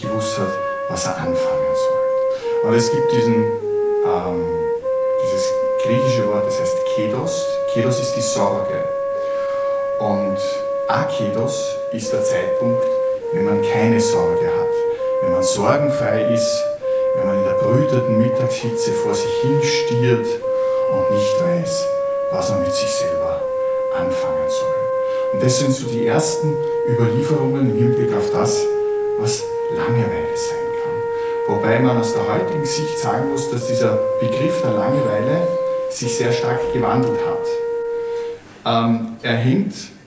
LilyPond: \new Staff \with { instrumentName = "horn" } { \time 4/4 \tempo 4 = 50 cis''4 c''4 ais'4 gis'8 ais'8 | c''2 cis''2~ | cis''2 c''4 ais'4~ | ais'8 c''8 d''4 c''4. ais'8~ |
ais'4 c''4 cis''4. c''8~ | c''4. ais'4. gis'4~ | gis'8 ais'2.~ ais'8 | c''2 ais'2 | }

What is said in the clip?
gewusst hat, was er anfangen soll. Und es gibt diesen, ähm, dieses griechische Wort, das heißt Kedos. Kedos ist die Sorge. Und Akedos ist der Zeitpunkt, wenn man keine Sorge hat, wenn man sorgenfrei ist, wenn man in der brütenden Mittagshitze vor sich hinstiert und nicht weiß, was man mit sich selber anfangen soll. Und das sind so die ersten Überlieferungen im Hinblick auf das, was Langeweile sein kann. Wobei man aus der heutigen Sicht sagen muss, dass dieser Begriff der Langeweile sich sehr stark gewandelt hat. Ähm, er hängt